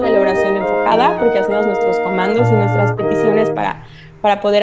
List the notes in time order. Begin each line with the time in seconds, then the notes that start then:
0.00 C4 D#4 G4 D#5
0.34 A#3
0.59 G#3 C5 F5
0.88 F3 G#4 G5
1.04 G#5
1.17 A#3 A#4 F#5
1.50 G#3 F5
1.77 A#3
2.36 A#2 D4
2.68 G#4
2.97 D#3 A#3 G4 D#5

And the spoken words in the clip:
de la oración enfocada, porque hacemos nuestros comandos y nuestras peticiones para, para poder